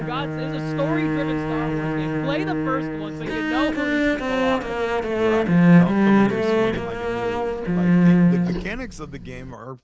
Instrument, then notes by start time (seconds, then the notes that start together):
cello
0.00 D#3
3.29 D#4
3.75 D4
4.19 C4
4.61 A#3
5.03 A3
5.47 F3
5.87 G3
6.30 A3
6.75 A#3
7.66 F3